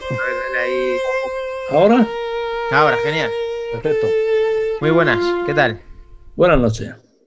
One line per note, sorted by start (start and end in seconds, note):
0.00 1.87 C5
1.87 3.80 A#4
3.84 4.81 A4
4.81 5.78 F4